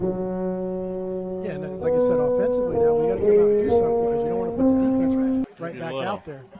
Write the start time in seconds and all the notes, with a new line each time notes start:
0.00 F#3
1.81 B3
2.73 A#3
3.21 G#3
3.68 A#3
4.57 C4